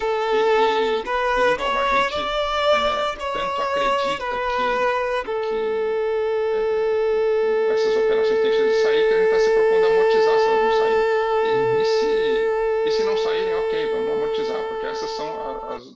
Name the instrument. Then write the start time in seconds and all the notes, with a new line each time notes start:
violin
0.00 A4
1.05 B4
1.58 C#5
2.11 D5
3.19 C#5
4.19 B4
5.26 A4